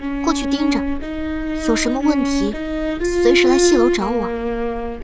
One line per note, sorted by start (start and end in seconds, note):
0.00 1.00 C#4
1.00 2.00 D#4
2.00 2.50 C#4
2.53 2.99 D#4
2.99 3.99 F4
3.99 4.99 A#3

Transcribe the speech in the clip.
过去盯着，有什么问题，随时来戏楼找我。